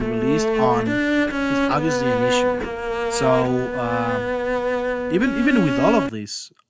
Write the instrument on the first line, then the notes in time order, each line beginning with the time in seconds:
cello
0.00 A3
0.86 D4
1.30 C#4
1.72 B3
2.63 A#3
3.46 B3
5.23 C#4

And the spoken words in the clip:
released on is obviously an issue. So um, even even with all of this,